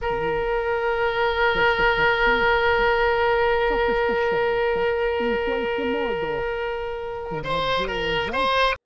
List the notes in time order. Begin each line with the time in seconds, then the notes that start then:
0.01 A#4
7.43 C5
7.87 A#4
8.32 C5